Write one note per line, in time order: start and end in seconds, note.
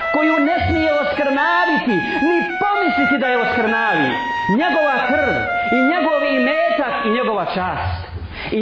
0.00 0.45 E5
0.45 1.14 F#5
1.14 1.36 G#5
1.36 1.82 A5
1.87 2.49 G#5
2.49 2.72 F#5
2.73 3.19 F5
3.22 3.66 F#5
3.66 4.11 G#5
4.11 4.56 A#5
4.59 5.03 G#5
5.03 5.47 F#5
5.47 5.93 F5
5.94 6.86 D#5
6.87 7.33 C#5